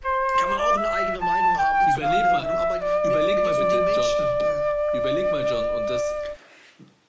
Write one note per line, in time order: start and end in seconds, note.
0.03 0.58 C5
0.58 0.76 D5
0.76 1.16 E5
1.20 1.57 A5
1.57 1.97 G5
2.01 2.41 F5
2.42 2.80 E5
2.80 6.37 D5